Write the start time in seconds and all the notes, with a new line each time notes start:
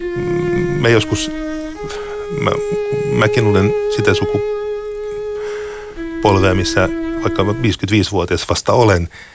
0.00 F4
0.89 D#4
1.74 G#4
5.96 E4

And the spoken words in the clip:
Me joskus, mä, mäkin olen sitä sukupolvea, missä vaikka 55-vuotias vasta olen,